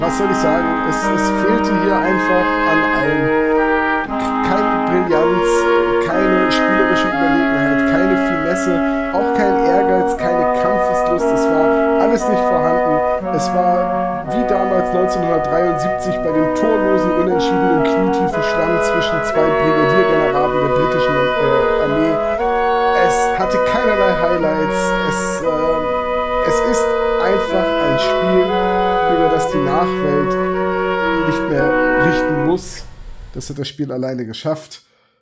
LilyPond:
<<
  \new Staff \with { instrumentName = "flute" } { \time 4/4 \tempo 4 = 59 gis'4 ais'4 c''4 ais'4 | gis'4 cis''4 dis''4 f''16 e''8.~ | e''4 fis''4 dis''4 e''4 | dis''4 cis''4 dis''2~ |
dis''4 fis''8 e''16 fis''16 e''2 | dis''4. e''8 fis''4 dis''4 | cis''4 dis''2 e''4 | fis''4 cis''2 b'4 | }
  \new Staff \with { instrumentName = "oboe" } { \time 4/4 dis'2 gis'4. g'8 | dis'4 ais'4 gis'2~ | gis'4 fis'2.~ | fis'1~ |
fis'2 b'4 cis''4 | b'2 cis''4 b'4 | ais'4 b'2.~ | b'2 ais'4 fis'4 | }
  \new Staff \with { instrumentName = "clarinet" } { \time 4/4 c'4 dis'2. | c'4 f'4 dis'4 cis'4~ | cis'2 b4 cis'4 | b4 ais4 b2 |
dis'4 cis'4 gis'4 fis'4~ | fis'4 gis'4 fis'2~ | fis'2. e'8 fis'8 | gis'4 fis'4. e'8 dis'4 | }
  \new Staff \with { instrumentName = "bassoon" } { \time 4/4 gis4 g4 gis4 dis4 | gis4 ais4 c'4 cis'4~ | cis'4 ais4 b4 ais4 | b4 fis4 b,2 |
b4 ais4 gis4 ais4 | b4 ais8 gis8 ais4 b4 | fis4 b4 ais4 gis4 | fis8 e8 fis2 b,4 | }
>>